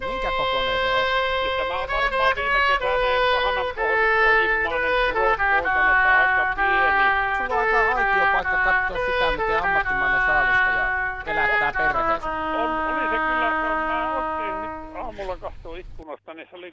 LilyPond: \new Staff \with { instrumentName = "oboe" } { \time 4/4 \tempo 4 = 128 c''1 | cis''8 c''8 cis''4 b'2 | a'2 b'4 a'8 g'8 | fis'2 g'2 |
a'4 g'4 fis'4 b'4 | a'8 g'8 fis'2. | gis'4 fis'8 e'8 dis'2~ | dis'1 | }